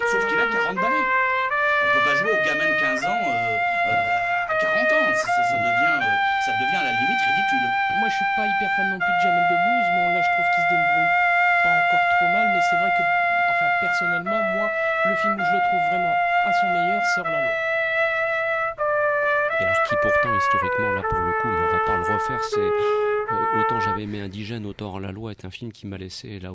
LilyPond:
\new Staff \with { instrumentName = "trumpet" } { \time 4/4 \tempo 4 = 80 ais'4 c''4 d''4 dis''4 | f''2 dis''4 f''4 | g''1 | f''1~ |
f''2. e''4~ | e''8 f''2~ f''8 e''4~ | e''4 d''4 e''8 d''8 cis''8 b'8 | a'2 gis'4 a'4 | }